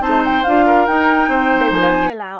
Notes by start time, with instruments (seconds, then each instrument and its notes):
0.00 bassoon C4, clarinet D#4, oboe C5, flute A5
0.24 flute G5
0.43 bassoon D4, clarinet F4, flute F5
0.65 oboe A#4
0.86 bassoon D#4, clarinet D#4, flute G5
1.28 bassoon C4, oboe C5
1.70 bassoon F3, flute G#5